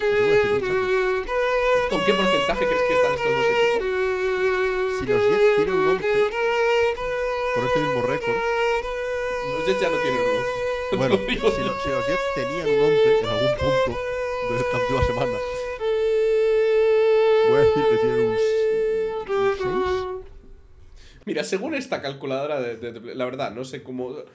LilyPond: \new Staff \with { instrumentName = "violin" } { \time 4/4 \tempo 4 = 95 gis'4 fis'4 b'4 cis''4 | b'4 ais'4 fis'2 | gis'4 fis'8 gis'8 ais'4 b'4~ | b'4 ais'4 b'2~ |
b'2 cis''2 | a'4 d''8 c''8 b'2~ | b'4 a'2.~ | a'2~ a'8 g'8 fis'4 | }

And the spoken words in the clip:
Así voy a decir los. Chargers. ¿Con qué porcentaje crees que están estos dos equipos? Si los Jets tienen un 11, con este mismo récord, Los Jets ya no tienen un 11. Te Bueno, lo digo. si, lo- si los Jets tenían un 11 en algún punto de esta última semana, voy a decir que tienen un, un 6. Mira, según esta calculadora de, de- de- La verdad, no sé cómo...